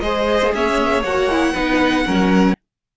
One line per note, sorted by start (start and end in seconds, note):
0.00 0.52 G#3
0.00 1.04 G#4
0.00 0.54 C5
0.00 0.51 D#5
0.53 1.03 C#4
0.53 1.53 C#5
0.53 1.03 E5
1.03 1.54 A#3
1.03 1.30 F#4
1.03 2.54 F#5
1.30 1.55 E4
1.53 2.05 B3
1.53 2.05 D#4
1.53 2.03 B4
2.05 2.54 F#3
2.05 2.54 C#4
2.05 2.54 A#4